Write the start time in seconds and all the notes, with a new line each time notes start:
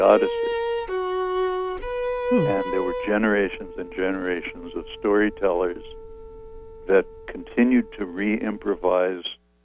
0.00 A#4
0.88 F#4
1.81 B4
3.14 A4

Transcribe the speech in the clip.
Odyssey. Hmm. And there were generations and generations of storytellers that continued to re improvise